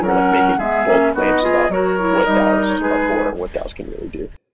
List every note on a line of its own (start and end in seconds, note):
0.00 0.56 F#3
0.00 0.59 C#4
0.00 0.57 A#4
0.00 0.58 F#5
0.57 0.86 G#3
0.57 0.86 B3
0.57 1.13 G#4
0.57 1.13 E5
0.86 1.13 A#3
0.86 1.14 C#4
1.13 1.68 B3
1.13 1.41 D#4
1.13 1.42 F#4
1.13 1.71 D#5
1.41 1.69 F4
1.41 1.71 G#4
1.68 2.24 F#3
1.68 1.99 F#4
1.68 2.80 A#4
1.68 2.24 C#5
1.99 2.23 E4
2.23 2.78 G3
2.23 3.34 D#4
2.23 2.66 D#5
2.66 2.80 C#5
2.78 3.34 G#3
2.78 3.36 G#4
2.78 3.36 B4